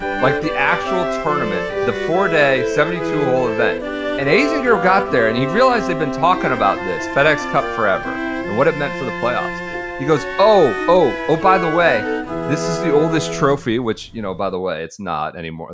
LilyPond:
<<
  \new Staff \with { instrumentName = "clarinet" } { \time 4/4 \tempo 4 = 142 g''4 d''4 e''4 d''4~ | d''4 e''4 c''4 b'4 | c''4 d''4 e''4 f''4 | e''2. g''4 |
a''2 g''2 | a''1~ | a''2 gis''4 fis''4~ | fis''4 e''2. | }
  \new Staff \with { instrumentName = "viola" } { \time 4/4 b'8 c''8 d''4. c''4. | b'2~ b'8 a'8 gis'4 | a'4 g'2.~ | g'2. c''4~ |
c''4 d''2 c''4~ | c''1 | cis''4 dis''4 b'4 cis''4 | b'8 a'8 gis'2. | }
  \new Staff \with { instrumentName = "cello" } { \time 4/4 d'4 g'2 a'4 | g'8 fis'8 e'2.~ | e'4 d'4 c'4 b4 | c'2. g'8 e'8 |
f'2. e'4 | f'1 | fis'2 e'2 | dis'4 b2. | }
  \new Staff \with { instrumentName = "tuba" } { \time 4/4 g8 a8 b4 c'4 f4 | g4 gis4 a4 e4 | a8 b4. a4 g4 | c'2. e'8 c'8 |
f'8 e'8 d'8 c'8 ais4 c'4 | f2. f'4 | cis'4. dis'8 e'4 a4 | b4 e2. | }
>>